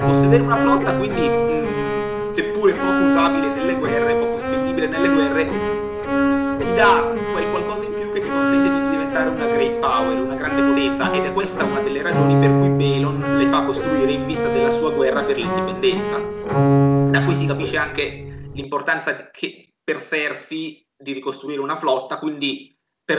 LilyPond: \new Staff \with { instrumentName = "double bass" } { \time 4/4 \tempo 4 = 109 cis4 cis'8 c'8 ais4 gis4~ | gis4 cis'4. c'8 ais4 | c'4 cis'4 gis4 cis'4 | ais4 gis2 cis'4~ |
cis'8 c'8 ais4 c'4 cis'4 | fis4 gis4 cis2 | cis'4 c'4 ais4. gis8 | fis4 gis4 cis2 | }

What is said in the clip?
Possedere una flotta, quindi, mh, mm, seppure poco usabile nelle guerre, poco spendibile nelle guerre, ti dà quel qualcosa in più che ti consente di diventare una great power, una grande potenza, ed è questa una delle ragioni per cui Balon le fa costruire in vista della sua guerra per l'indipendenza. Da qui si capisce anche l'importanza che, per Cersei di ricostruire una flotta, quindi per